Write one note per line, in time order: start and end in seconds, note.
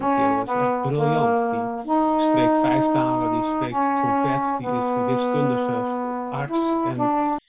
0.00 0.45 C#4
0.45 0.91 B3
0.95 1.85 A#3
1.85 3.68 D#4
3.68 4.61 C#4
4.61 6.45 B3
6.46 6.92 E4
6.95 7.38 D4